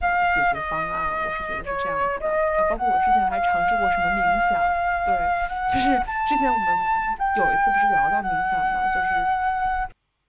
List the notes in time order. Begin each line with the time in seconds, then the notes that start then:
0.01 F5
0.54 D#5
1.64 C#5
2.20 D#5
2.77 F#5
3.30 F5
5.48 F#5
6.06 A5
7.18 G5
8.22 F#5